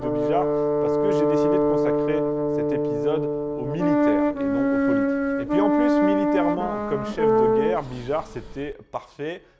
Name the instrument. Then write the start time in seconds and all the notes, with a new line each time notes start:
bassoon
0.00 D3
3.77 D4
4.34 C#4
5.47 D4
6.57 G#3
7.16 A3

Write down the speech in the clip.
de Bijard parce que j'ai décidé de consacrer cet épisode aux militaires et non aux politiques. Et puis en plus, militairement, comme chef de guerre, Bijard, c'était parfait.